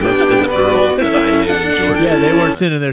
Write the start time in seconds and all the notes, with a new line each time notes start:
0.00 B3 D4 G4 G5
0.47 B4 D5
0.53 F#4
0.98 C#4 E4 A4 E5
1.46 D4 F#5
1.94 E4 G5
2.08 C#4 A5